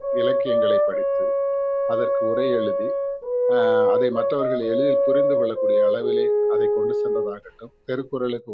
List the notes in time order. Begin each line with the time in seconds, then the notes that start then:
0.00 C#5
0.46 D5
0.91 C#5
3.22 B4
4.11 C#5
4.37 D#5
4.61 C#5
5.54 C5
5.99 G#4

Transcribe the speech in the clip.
இலக்கியங்களை படித்து அதற்கு உரை எழுதி அதை மற்றவர்கள் எளிதில் புரிந்து கொள்ளக்கூடிய அளவிலே அதை கொண்டு சென்றதாகட்டும் திருக்குறளுக்கு